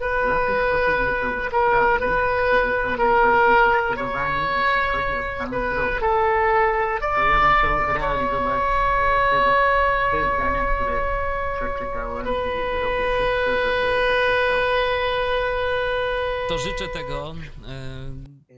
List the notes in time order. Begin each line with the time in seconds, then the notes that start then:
0.00 B4
1.51 A#4
2.00 B4
2.98 A#4
3.96 C#5
5.51 B4
6.01 A4
7.00 D5
8.00 C#5
12.24 B4